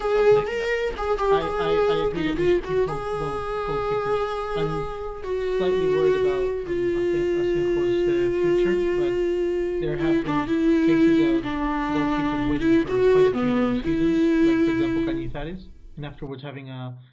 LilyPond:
\new Staff \with { instrumentName = "viola" } { \time 4/4 \tempo 4 = 126 gis'4 ais'4 gis'8 g'8 gis'4~ | gis'8 dis'8 f'8 fis'8 gis'2~ | gis'2. fis'4~ | fis'2 f'2~ |
f'1~ | f'4 e'8 d'8 e'2 | d'2~ d'8 e'8 fis'4 | b4 e'2. | }